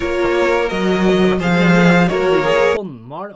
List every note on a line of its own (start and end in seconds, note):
0.00 0.71 A#3
0.00 0.68 F4
0.00 1.37 A#4
0.00 0.69 C#5
0.69 1.39 F#3
0.69 1.39 F#4
0.69 1.39 D#5
1.39 2.09 F3
1.39 2.07 G#4
1.39 2.09 C5
1.39 2.08 F5
2.07 2.77 A#3
2.07 2.42 F#4
2.07 2.77 A#4
2.07 2.77 C#5
2.44 2.77 G#4